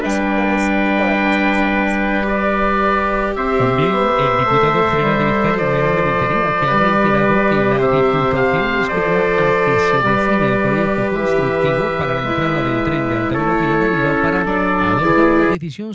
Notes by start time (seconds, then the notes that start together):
0.00 G3 D4 B4 G5
2.22 G4 D5
3.35 C4 C5 E5
3.91 B3
4.44 A3 A4
5.00 G3
5.57 F3 D5
6.66 G3 G4 B4
7.78 C3 C5 E5
8.34 F5
8.87 F3 A4 D5
10.00 G3 G4 B4
11.12 E3 E5
12.23 G#3 E4
13.33 A3 A4 C#5
13.91 C#4
14.45 F#3 D4 D5
15.01 E3 E4 G#4